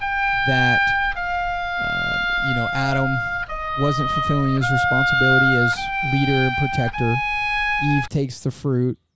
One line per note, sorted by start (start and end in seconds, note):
0.00 1.15 G5
1.15 3.46 F5
3.48 4.60 D#5
4.60 5.76 F5
5.76 6.91 G5
6.93 8.08 G#5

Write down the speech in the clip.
that uh, you know Adam wasn't fulfilling his responsibility as leader and protector. Eve takes the fruit.